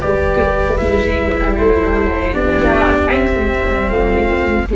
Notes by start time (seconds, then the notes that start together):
0.00 G3 G4 B4 D5
0.77 G#3 E4 E5
1.58 A3 A4 C5
2.31 B3 D4 G4 D5
3.11 C4 E5
3.89 A3 F4 F5